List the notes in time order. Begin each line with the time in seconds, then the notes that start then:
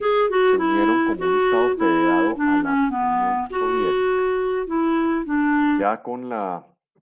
0.01 G#4
0.30 F#4
0.57 E4
1.18 F#4
1.76 E4
2.35 D4
2.62 C#4
2.89 B3
3.50 F#4
4.66 E4
5.25 D4